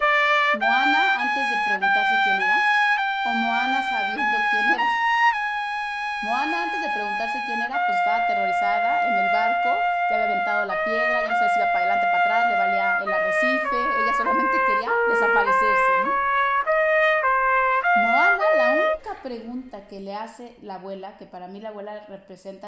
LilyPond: \new Staff \with { instrumentName = "trumpet" } { \time 4/4 \tempo 4 = 101 d''4 g''4 gis''4 g''4 | gis''4 g''2 gis''4 | ais''4 gis''2.~ | gis''4 f''2.~ |
f''2 dis''4 f''4~ | f''2 dis''4 cis''4 | c''4 ais'4 c''4 cis''4 | dis''4 c''4 f''4 dis''4 | }